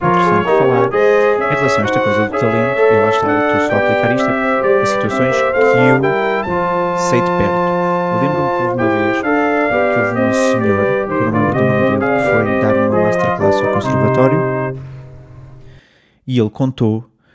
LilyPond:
<<
  \new Staff \with { instrumentName = "trumpet" } { \time 4/4 \tempo 4 = 130 cis''2 dis''4 e''4 | fis''4 e''2 fis''4 | g''4 e''4 d''4 e''4 | f''4 g''4 a''2~ |
a''2. g''4 | f''2 dis''4 d''4 | c''8 d''8 dis''4 f''4 dis''8 d''8 | dis''4 d''4 c''2 | }
  \new Staff \with { instrumentName = "horn" } { \time 4/4 ais'8 gis'8 g'4 c''4 cis''4 | c''4 cis''2 d''4~ | d''4. c''4 b'8 c''4~ | c''4 ais'4 c''2~ |
c''1~ | c''16 d''4.~ d''16 c''4 b'4 | c''8 b'8 c''4 d''4 c''4~ | c''4 b'4 g'2 | }
  \new Staff \with { instrumentName = "trombone" } { \time 4/4 f'4 dis'8 cis'8 gis'2 | fis'4 gis'4 a'2 | g'1 | c'8 d'8 e'4 f'2~ |
f'2. g'4 | a'4 g'2.~ | g'8 f'8 g'4 gis'8 g'4. | gis'8 f'8 d'8 dis'16 f'16 dis'2 | }
  \new Staff \with { instrumentName = "tuba" } { \time 4/4 f4 ais4 gis4 cis'4 | dis'4 cis'4 a4 d'4 | b4 c'4 g4 c'8 ais8 | a4 g4 f2~ |
f2 f'4 e'4 | d'4 b4 c'4 g4 | dis8 d8 c8 c'4 b8 c'4 | f4 g4 c2 | }
>>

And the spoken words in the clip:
interessante de falar em relação a esta coisa do talento, e lá está, eu estou só a aplicar isto a, a situações que eu sei de perto. Eu lembro-me que houve uma vez que houve um senhor, que eu não me lembro do nome dele, que foi dar uma masterclass ao conservatório e ele contou